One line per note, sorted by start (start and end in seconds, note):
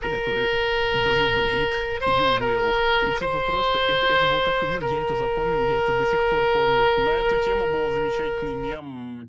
0.01 2.00 A#4
2.00 2.40 C5
2.40 3.20 A#4
3.20 4.80 C5
4.81 8.76 A#4